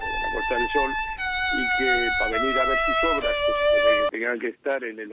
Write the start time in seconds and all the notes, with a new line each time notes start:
0.00 A5
1.17 F#5
2.32 E5
3.21 D5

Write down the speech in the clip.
la Costa del Sol y que para venir a ver sus obras, pues que, tengan que estar en el